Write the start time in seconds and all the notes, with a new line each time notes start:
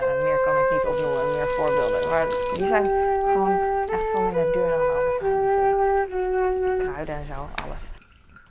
0.00 C5
0.83 B4
2.58 G4
3.87 A4
4.32 B4
5.20 G4
6.07 F#4